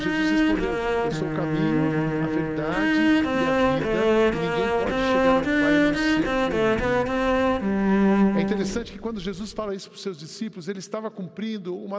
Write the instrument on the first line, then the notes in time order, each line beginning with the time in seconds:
cello
0.00 D#4
0.59 A#3
1.11 D#3
2.72 D#4
3.24 C4
3.83 A3
4.33 A#3
4.89 C4
5.44 D4
5.93 D#4
6.25 C4
6.51 A3
6.79 B3
7.06 C4
7.60 G3